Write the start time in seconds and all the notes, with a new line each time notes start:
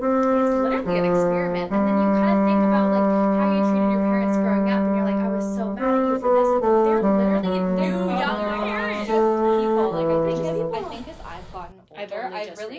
0.00 C4
0.85 F3
1.70 G3
5.78 C4
6.21 B3
6.60 A3
7.01 G3
7.42 F#3
8.25 G#3
9.06 A3
9.90 E3